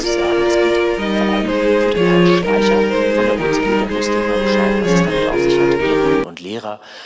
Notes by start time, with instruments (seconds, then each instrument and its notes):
0.00 cello A#3, viola F4, violin A#4 D5
0.96 cello G3, viola D#4, violin D#5
1.46 cello G#3, violin G#4 C5
1.94 cello F3, viola F4, violin C#5
2.41 cello G3, viola D#4, violin A#4
2.89 cello G#3, violin C5
3.16 violin G#4
3.36 cello D#3, violin G4 A#4
3.62 cello G3, violin A#4
3.87 cello G#3, violin G#4 C5
4.35 cello G3
4.83 cello F3, viola C#4, violin C#5
5.07 cello D#3, viola D#4, violin C5
5.31 cello C#3, viola F4, violin A#4
5.79 cello D#3, viola D#4, violin G4
6.00 viola C#4